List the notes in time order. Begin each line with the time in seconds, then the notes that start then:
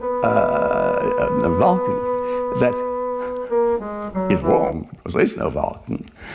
0.00 B3
3.49 A#3
3.79 G#3
4.13 F#3
4.40 E3